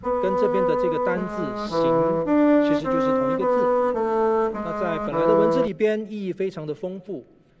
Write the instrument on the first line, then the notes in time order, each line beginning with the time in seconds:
bassoon
0.03 B3
1.14 G#3
1.69 E3
2.25 D4
2.84 C4
3.40 B3
3.93 A3
4.53 G#3
5.10 E3